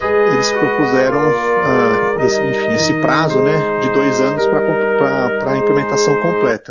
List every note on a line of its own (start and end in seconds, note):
0.00 1.10 G#3
0.00 0.55 G#4
0.00 1.08 B4
0.00 1.09 D#5
0.55 1.05 F#4
1.05 1.65 A#3
1.05 2.14 F4
1.05 3.27 A#4
1.05 2.18 D5
1.65 2.18 G#3
2.16 2.72 G3
2.16 6.52 D#4
2.16 3.27 D#5
2.76 3.28 D#3
3.28 4.36 G#3
3.28 4.35 G#4
3.28 4.37 C5
4.35 5.45 G3
4.35 5.43 A#4
4.35 5.46 A#4
5.43 6.52 G#3
5.43 6.52 G#4
5.43 6.52 C5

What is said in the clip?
eles propuseram uh, esse, enfim, esse prazo né, de dois anos para a implementação completa.